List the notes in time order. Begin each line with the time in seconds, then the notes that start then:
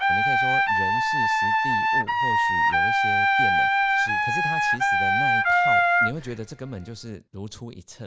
0.00 G5
0.67 A5
2.07 A#5
2.72 G5
4.07 G#5
4.79 G5
5.44 F5